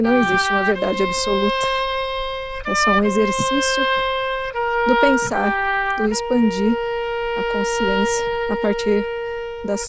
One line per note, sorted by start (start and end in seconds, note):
0.03 0.74 G4
0.74 2.64 C5
2.64 3.02 D5
3.03 4.54 C5
4.54 5.30 A#4
5.32 6.08 G4
6.10 9.87 A#4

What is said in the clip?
não existe uma verdade absoluta. É só um exercício do pensar, do expandir a consciência a partir das